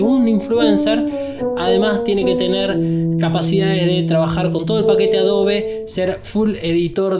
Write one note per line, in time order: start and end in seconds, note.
0.00 0.54 C#4
0.58 1.09 D4
1.09 1.36 C#4
1.39 1.63 B3
1.63 2.17 A#3
2.20 2.69 B3
2.69 4.81 E3
4.81 5.88 A3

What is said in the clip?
un influencer, además tiene que tener capacidades de trabajar con todo el paquete Adobe, ser full editor